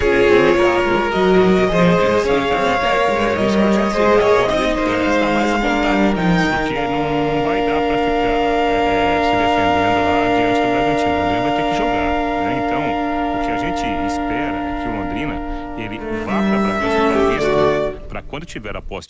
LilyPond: <<
  \new Staff \with { instrumentName = "violin" } { \time 4/4 \tempo 4 = 107 cis''2 dis''2 | f''2 dis''2~ | dis''4 f''2 g''4 | f''1~ |
f''1~ | f''1~ | f''1~ | f''4 e''2 d''4 | }
  \new Staff \with { instrumentName = "violin" } { \time 4/4 gis'4 ais'2 c''4 | cis''2. c''8 cis''8 | dis''8 c''4. ais'2~ | ais'1~ |
ais'1~ | ais'1~ | ais'1~ | ais'2 a'8 g'8 fis'4 | }
  \new Staff \with { instrumentName = "viola" } { \time 4/4 f'2 fis'4 gis'4~ | gis'4 ais'2 gis'4 | dis'2 d'4 dis'4 | d'1~ |
d'1~ | d'1~ | d'1~ | d'2 cis'4 a4 | }
  \new Staff \with { instrumentName = "cello" } { \time 4/4 cis'8 c'8 ais8 gis8 fis4 f8 gis8 | cis'8 c'8 ais8 gis8 g4 gis8 ais8 | c'8 ais8 gis4. g8 f8 dis8 | ais1~ |
ais1~ | ais1~ | ais1~ | ais8 a8 g4 a4 d4 | }
>>